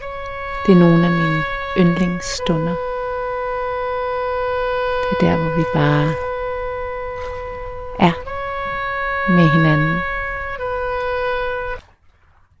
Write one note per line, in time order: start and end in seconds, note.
0.00 2.35 C#5
2.38 8.25 B4
8.25 10.58 C#5
10.58 11.76 B4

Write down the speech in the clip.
det er nogle af mine yndlingsstunder. Det er der, hvor vi bare er med hinanden.